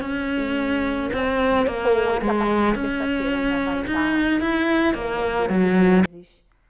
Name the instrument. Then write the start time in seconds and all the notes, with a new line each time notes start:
cello
0.00 C#4
1.13 C4
1.66 A#3
2.21 G#3
2.75 C#4
3.86 D#4
4.40 E4
4.94 A#3
5.49 F#3